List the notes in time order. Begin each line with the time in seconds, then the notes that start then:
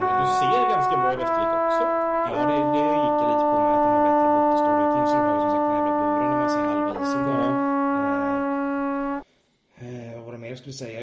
0.00 F#4
1.16 E4
2.33 D4
6.95 C#4